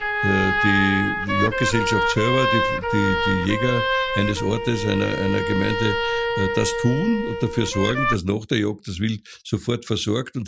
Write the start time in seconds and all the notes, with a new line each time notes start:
0.00 G#4
1.27 C#5
1.51 C5
1.72 A#4
2.15 C5
2.82 A#4
3.48 C5
4.35 A#4
7.71 C5
7.93 D5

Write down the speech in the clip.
die Jagdgesellschaft selber, die, die, die Jäger eines Ortes, einer, einer Gemeinde, äh, das tun und dafür sorgen, dass nach der Jagd das Wild sofort versorgt und